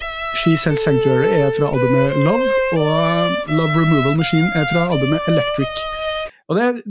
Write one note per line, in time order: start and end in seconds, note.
0.00 0.68 E5
0.68 1.73 A4
1.73 2.07 B4
2.07 2.76 C5
2.76 3.45 D5
3.47 4.17 E5
4.18 4.88 F5
4.91 5.58 D5
5.58 6.28 D#5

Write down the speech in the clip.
She Sells Sanctuary er fra albumet Love, og Love Removal Machine er fra albumet Electric. Og det,